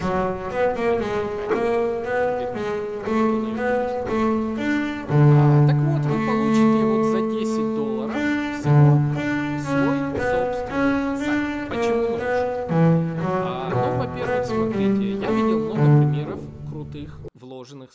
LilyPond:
\new Staff \with { instrumentName = "double bass" } { \time 4/4 \tempo 4 = 118 fis4 b8 ais8 gis4 ais4 | b4 gis4 a4 b4 | a4 d'4 d2 | a1 |
d'4 d4 d'4 cis'4 | b4 cis'4 d'4 ais4 | b4 e4 fis4 b,4 | b8 a8 g4 a4 d4 | }